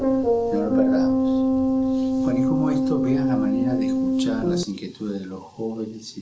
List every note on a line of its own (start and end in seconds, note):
0.00 0.23 C4
0.23 0.69 A#3
0.69 4.41 C4
4.42 4.63 F3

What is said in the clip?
No lo perdamos. Bueno, y como esto, vean la manera de escuchar las inquietudes de los jóvenes y